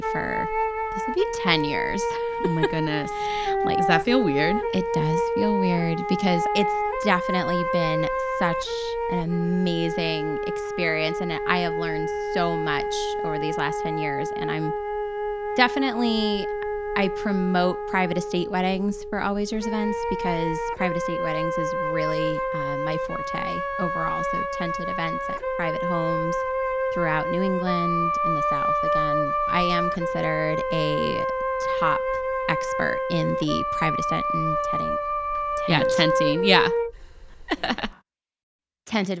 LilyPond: \new Staff \with { instrumentName = "flute" } { \time 4/4 \tempo 4 = 52 a'4 ais'4. gis'8 g'8 gis'8 | ais'4 gis'4 c''4. ais'8 | gis'1~ | gis'1~ |
gis'4 ais'4 c''2 | cis''2 c''2 | d''2 c''2~ | c''4 d''2 c''8 ais'8 | }